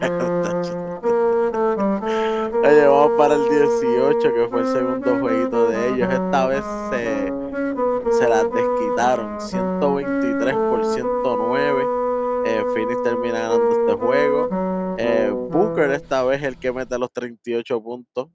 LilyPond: \new Staff \with { instrumentName = "bassoon" } { \time 4/4 \tempo 4 = 120 f2 ais4 a8 g8 | a4 ais2.~ | ais4 c'4 cis'8 c'8 ais8 gis8 | fis4 gis4 cis4 cis'8 b8 |
ais4 b4 gis4 fis4 | cis'4 a4 b2~ | b2. ais4 | b4 fis4 b,4 e4 | }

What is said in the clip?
Oye, vamos para el 18, que fue el segundo jueguito de ellos. Esta vez se, se las desquitaron. 123 por 109. Eh, termina ganando este juego. Eh, Booker esta vez el que mete los 38 puntos.